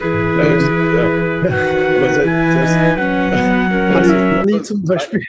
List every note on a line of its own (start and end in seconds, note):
0.00 1.48 E3
0.00 1.48 E4
0.00 1.47 G#4
0.00 1.48 B4
1.48 2.22 D#3
1.48 2.22 F#4
1.48 3.70 B4
1.48 2.24 F#5
2.22 2.96 E3
2.22 2.59 E4
2.22 2.97 G#5
2.60 2.97 D#4
2.96 4.44 F#3
2.96 3.32 C#4
2.96 4.08 F#5
3.32 3.69 B3
3.70 4.44 C#4
3.70 4.44 A#4
4.08 4.44 E5